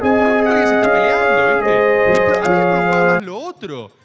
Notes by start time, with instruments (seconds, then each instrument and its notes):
0.00 tuba C4, trombone G#4, horn D#5, trumpet G#5
0.45 trumpet F#5
0.83 tuba C#4, trumpet F5
1.20 horn C#5
1.59 tuba G#3, horn C5, trumpet D#5
2.06 tuba F#3
2.41 tuba F3, horn C#5, trumpet F5
2.85 horn C5